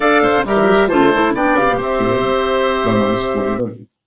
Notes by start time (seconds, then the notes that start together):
0.00 D4 A4 D5 F5
0.22 C5
0.45 G3 G4 A#4 E5
0.88 A3 F4 C5 A5
1.13 E4
1.33 B3 D4 D5 G5
1.56 G4 F5
1.77 C4 C5 E5